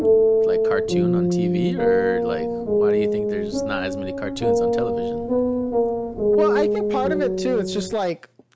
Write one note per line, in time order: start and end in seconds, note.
0.00 0.88 A3
0.89 1.77 F3
1.77 2.65 A#3
2.65 3.52 G#3
3.52 4.40 C#4
4.41 5.29 A#3
5.29 5.72 B3
5.72 6.16 A#3
6.18 7.03 G#3
7.03 7.91 F#3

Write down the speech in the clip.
like cartoon on TV or like why do you think there's not as many cartoons on television? Well, I think part of it too. It's just like